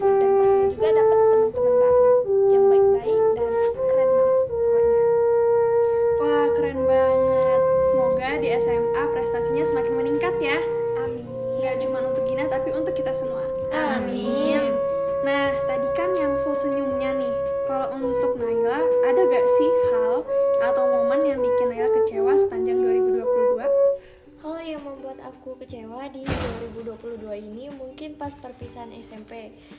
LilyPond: \new Staff \with { instrumentName = "horn" } { \time 4/4 \tempo 4 = 80 g'4 a'4 b'4 g'4 | a'8 ais'8 c''4 ais'2~ | ais'4 c''2 ais'4~ | ais'2. c''4~ |
c''2. cis''4~ | cis''1 | b'8 ais'8 b'2 cis''4~ | cis''8 b'8 a'8 g'8 fis'4 b'8 cis''8 | }